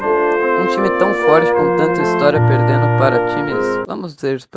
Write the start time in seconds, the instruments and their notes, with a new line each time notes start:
0.00 tuba A3, trombone D4, horn F4, trumpet C5
0.41 trombone C4
0.77 tuba A#3, trumpet D5
1.20 trombone A#3
1.54 tuba F3, trumpet C5
1.96 trombone A3
2.32 tuba A#2, trombone D4, trumpet A#4
3.09 tuba A#3
3.48 tuba G#3, trombone C4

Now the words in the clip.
Um time tão forte com tanta história perdendo para times, vamos dizer